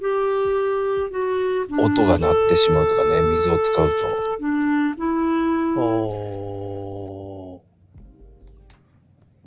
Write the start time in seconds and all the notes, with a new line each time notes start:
0.00 G4
1.10 F#4
1.68 D4
2.19 A4
4.39 D4
4.97 E4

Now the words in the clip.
音が鳴ってしまうとかね、水を使うと。あー。